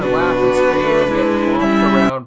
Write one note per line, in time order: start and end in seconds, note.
0.00 0.53 B2
0.00 1.60 D4
0.00 1.08 F#4
0.00 1.58 B4
0.53 0.79 B3
0.81 1.07 A3
1.07 1.59 G#3
1.07 2.10 E4
1.60 2.10 G3
1.60 2.10 C#4
1.60 2.10 E5